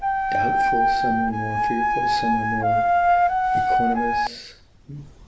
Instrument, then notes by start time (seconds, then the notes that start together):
flute
0.00 G5
1.30 G#5
2.62 F5
3.28 F#5
3.94 G#5